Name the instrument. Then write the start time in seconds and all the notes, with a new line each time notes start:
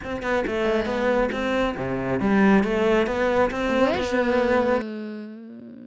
cello
0.04 C4
0.22 B3
0.47 A3
0.85 B3
1.31 C4
1.77 C3
2.20 G3
2.63 A3
3.06 B3
3.50 C4
3.95 B3